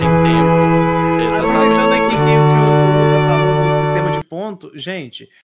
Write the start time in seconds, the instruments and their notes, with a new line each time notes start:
0.00 double bass E3, clarinet E4, saxophone G#4, violin B4
1.41 double bass A3, saxophone A4, violin C#5
2.09 double bass D3, violin D5
2.15 clarinet F#4